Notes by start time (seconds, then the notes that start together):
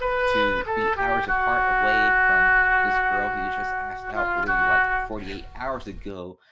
0.00 B4
0.66 A4
0.96 G4
1.27 F#4
4.14 F4
4.46 F#4